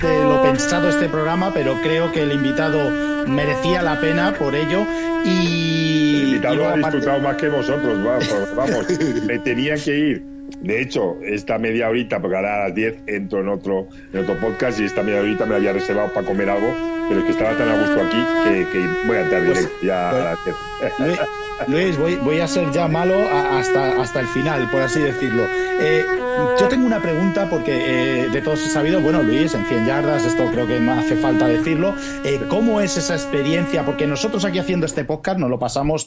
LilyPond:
\new Staff \with { instrumentName = "cello" } { \time 4/4 \tempo 4 = 55 c'8 d'8 e'4 d'4 c'8 d'8 | e'4 d'2.~ | d'4 cis'2.~ | cis'4 fis'2 e'4 |
d'8 e'8 fis'4 gis'2 | cis'4 fis'4 f'4 fis'4 | b8 e'4. dis'4 e'4 | dis'4 cis'2. | }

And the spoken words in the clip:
de lo pensado este programa, pero creo que el invitado merecía la pena por ello. Y, el invitado ha disfrutado más que vosotros, vamos, vamos me tenía que ir. De hecho, esta media horita, porque ahora a las 10 entro en otro, en otro podcast y esta media horita me la había reservado para comer algo, pero es que estaba tan a gusto aquí que, voy a entrar pues, directo ya a las 10. Luis, voy, voy, a ser ya malo hasta, hasta el final, por así decirlo. Eh, yo tengo una pregunta porque eh, de todos he sabido, bueno, Luis, en 100 yardas, esto creo que no hace falta decirlo. Eh, ¿Cómo es esa experiencia? Porque nosotros aquí haciendo este podcast nos lo pasamos